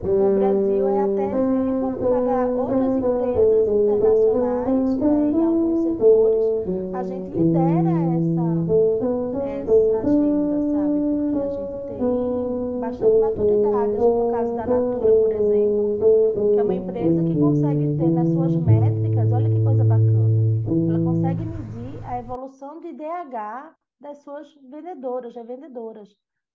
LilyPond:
\new Staff \with { instrumentName = "tuba" } { \time 4/4 \tempo 4 = 90 g2 c'4 b4 | c'8 b8 a8 gis8 a8 b8 c'8 d'8 | e'4 a4 fis4 e4~ | e4 a8 b8 cis'8 a8 d'4~ |
d'4 cis'4 b4. a8 | gis4 ais4 b8 a8 gis4 | a8 gis8 fis8 e8 d4 e4 | a,2. e4 | }